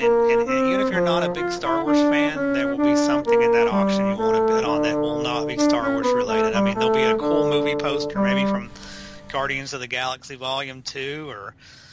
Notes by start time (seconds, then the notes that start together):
0.00 A#3
0.45 C4
0.92 F3
1.35 F4
1.63 E4
1.85 D4
2.34 C#4
2.76 D4
3.25 A#3
3.70 G3
4.16 A3
4.63 D3
5.55 D4
5.80 C#4
6.00 B3
6.27 A3
6.52 G3
6.74 A3
7.19 D3
8.14 G3